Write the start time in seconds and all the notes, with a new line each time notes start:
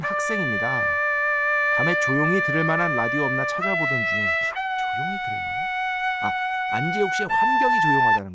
0.02 D5
3.60 E5
4.55 F#5
7.29 A5